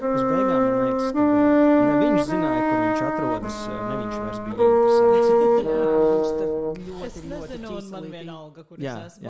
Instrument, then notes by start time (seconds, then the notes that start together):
bassoon
0.00 C4
1.13 D4
2.26 D#4
3.41 G#3
4.56 A#3
5.62 D#3